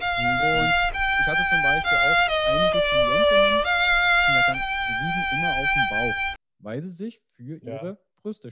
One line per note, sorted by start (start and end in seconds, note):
0.00 0.91 F5
0.93 1.84 G5
1.84 2.27 F5
2.27 2.73 D#5
2.73 3.64 D5
3.64 4.53 F5
4.53 6.35 G5